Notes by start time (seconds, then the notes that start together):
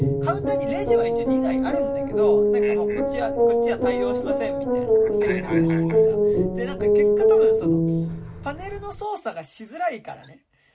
0.00 C#3
0.43 C#4
0.86 A#3
1.25 C4
1.69 C#4
2.11 G#3
2.97 C#4
3.36 A#3
3.80 B3
4.25 C#4
4.65 B3
4.86 A3
5.08 G#3
5.26 F#3
5.50 E3
5.91 A3
6.12 G#3
6.36 F#3
6.79 G#3
7.19 A3
7.62 E3